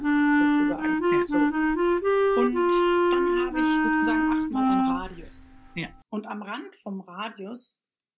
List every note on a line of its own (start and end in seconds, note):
0.00 0.75 D4
0.76 1.00 D#4
1.00 1.25 F4
1.28 1.50 D4
1.50 1.75 D#4
1.75 2.00 F4
2.01 2.51 G4
2.52 3.50 F4
3.50 4.49 D#4
4.49 4.99 C4